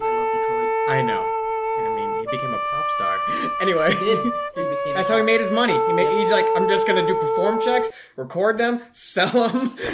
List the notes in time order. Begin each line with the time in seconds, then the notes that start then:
0.00 A4
2.25 D5
4.53 C#5
5.64 A4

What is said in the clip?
I love the droid. I know. I mean, he became a pop star. Anyway, Did he became? that's how he made his money. He made. Yep. He's like, I'm just gonna do perform checks, record them, sell them,